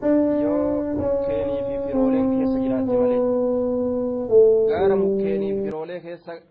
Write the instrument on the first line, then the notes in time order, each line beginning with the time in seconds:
tuba
0.01 D4
0.97 C#4
1.92 C4
2.86 B3
4.29 A3
4.77 G3